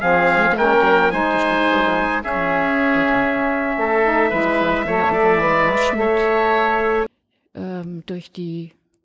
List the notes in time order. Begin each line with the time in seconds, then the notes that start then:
0.00 F3 C4 G#4 F5
0.56 A#3 C#4 A#4 G5
1.11 G#3 D#4 C5 G#5
2.21 C#4 G#4 E5
3.77 A3 A4
4.03 D#4
4.29 G#3 E4 B4
4.86 A3 A4 C#5
5.12 D5
5.38 G#3 B4
5.95 A3 A4 C#5